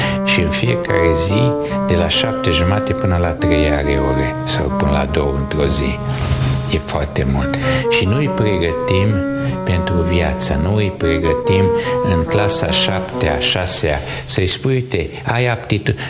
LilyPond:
\new Staff \with { instrumentName = "bassoon" } { \time 4/4 \tempo 4 = 142 g4. f8 e4 d4 | g4 c'2. | d'4 dis'2 g4 | gis1~ |
gis4. cis'8 c'8 ais8 gis8 fis8~ | fis8 b4 cis'4 fis4.~ | fis2 cis'8 b8 ais4 | b4 e4 fis4 b,4 | }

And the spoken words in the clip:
și în fiecare zi de la șapte jumate până la trei are ore sau până la două într-o zi. E foarte mult. Și noi pregătim pentru viață. Nu îi pregătim în clasa șaptea, șasea, să-i spui, uite, ai aptitudine.